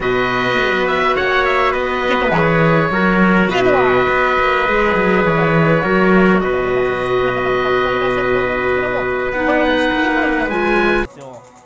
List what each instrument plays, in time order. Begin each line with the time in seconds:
0.00 cello B2, clarinet F#4, trumpet B4, oboe D#5
0.58 cello B3
0.87 oboe E5
1.15 cello A#3, trumpet C#5, oboe F#5
1.44 oboe E5
1.71 cello B3, trumpet B4, oboe D#5
2.31 cello E3, clarinet G#4, oboe C#5
2.90 cello F#3, clarinet F#4, trumpet A#4
3.48 cello B2, trumpet B4, oboe D#5
4.08 cello B3
4.39 cello A#3
4.67 cello G#3, clarinet G#4
4.95 cello F#3
5.24 cello E3, oboe C#5
5.83 cello F#3, clarinet F#4, trumpet A#4
6.40 cello B2, trumpet B4, oboe D#5
9.32 cello B3, clarinet D#4, oboe F#5
9.92 cello A#3
10.46 cello G#3, clarinet F4, oboe G#5